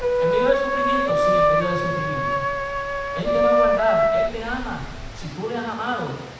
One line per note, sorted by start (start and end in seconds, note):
0.00 0.52 B4
0.52 1.06 C#5
1.06 1.60 D5
1.60 3.22 C#5
3.24 3.77 D5
3.77 4.31 E5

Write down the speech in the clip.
¿En medio del sufrimiento? Sí, en medio del sufrimiento. Él te va a guardar, Él te ama. Si tú le has amado,